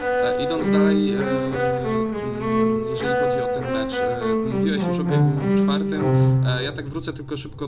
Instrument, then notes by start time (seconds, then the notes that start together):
double bass
0.00 B3
0.62 G3
1.22 C4
1.54 B3
1.84 A3
2.12 G#3
2.41 A3
3.02 B3
3.64 C4
3.91 B3
4.20 A3
4.50 G3
4.80 F3
5.09 D3
5.40 G3
6.01 C3